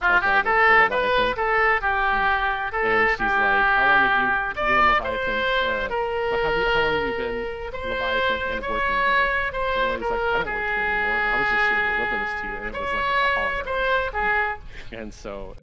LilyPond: \new Staff \with { instrumentName = "oboe" } { \time 4/4 \tempo 4 = 132 f'8 g'8 a'4 b'4 a'4 | g'2 a'4 g'4~ | g'2 d''4 c''4~ | c''4 ais'2.~ |
ais'4 c''2 cis''4~ | cis''4 c''4 ais'4 gis'4~ | gis'1 | cis''2 c''4 gis'4 | }